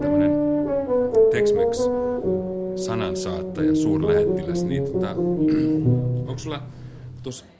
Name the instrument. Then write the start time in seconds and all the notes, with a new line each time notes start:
tuba
0.00 D4
0.66 C#4
0.87 B3
1.12 A3
1.34 G#3
1.55 A#3
1.76 B3
2.23 F#3
3.56 D#3
4.02 G#3
4.26 F#3
4.47 F3
4.68 C#3
4.93 F#3
5.16 F3
5.36 D#3
5.83 B2